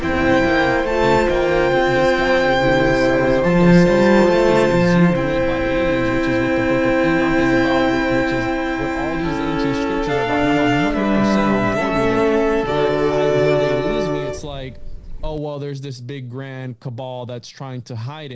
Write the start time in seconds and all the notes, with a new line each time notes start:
0.00 C4 E4 C5 G5
0.44 A#3
0.84 A3 F4 A5
1.29 A#3 G5
1.71 C4
2.57 C3 E4
3.42 F3 F4 A5
3.88 G3
4.27 A3
4.72 F3
5.13 C4 E4 G5
9.21 C#4 A4
10.07 D4 F5
10.93 G3 B4 E5
11.75 A3 C#4 A4
12.62 D3 F#4 D5